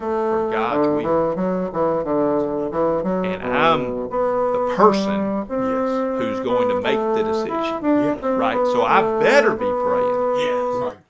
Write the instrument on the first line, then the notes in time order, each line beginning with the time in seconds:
bassoon
0.00 A3
0.69 D3
1.02 E3
1.35 F#3
1.72 E3
2.03 D3
2.71 E3
3.03 F#3
3.40 B2
4.10 B3
4.76 G3
5.49 C4
6.46 B3
6.82 A3
7.47 E4
7.81 D4
8.21 C4
8.51 B3
8.88 A3
9.57 B3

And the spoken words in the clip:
for God's will, To be done. and I'm the person Yes. who's going to make the decision, Yes. Mm-hmm. right? So I better be praying Yes. Right.